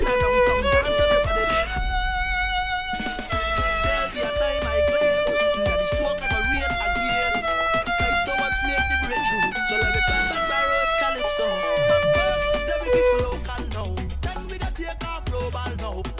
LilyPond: \new Staff \with { instrumentName = "violin" } { \time 4/4 \tempo 4 = 145 b'4. cis''8 d''4 e''4 | fis''1 | e''2 d''2~ | d''2. g''4 |
f''2 e''4 f''4 | g''2 a''4 fis''4~ | fis''4 e''2 d''4~ | d''2. b'4 | }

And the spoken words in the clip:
In a downtown dance, everybody. There'll be a time I claim that the soca go rain again. Kaiso wants make the breakthrough, so let me plant back the roads calypso. But first, let me fix local now. Then we got take off global now.